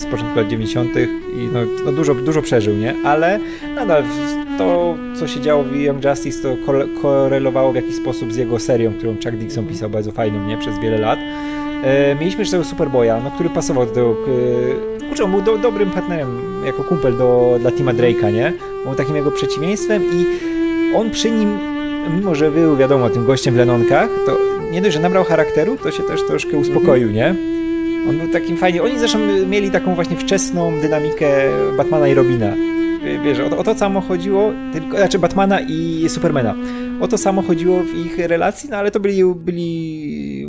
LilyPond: \new Staff \with { instrumentName = "viola" } { \time 4/4 \tempo 4 = 50 d'8 e'8 fis'4 e'4 d'8. cis'16 | b4 e'2.~ | e'8 d'2 cis'4 a8~ | a8 d'4 g'4 f'4 g'8~ |
g'8 f'8 e'8 d'4 g'4 f'8 | g'8 a'4 g'8 f'8 e'4. | d'8 c'4 a'8 g'8 f'8 e'8 d'8 | c'2 b4 e'4 | }